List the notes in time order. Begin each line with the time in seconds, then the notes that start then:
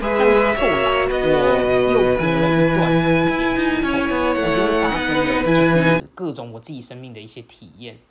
0.00 G#3 G#4 B4 E5
0.55 A#3 F#4 C#5
1.07 B3 B4 D#5
1.63 B2
2.18 E3 E4 G#5
3.29 E4
3.56 D#4
3.83 C#4 C#5
4.10 B3
4.34 A3 F#5
4.91 B3 D#4 B4
5.45 E3 E4 G#5
5.74 D#4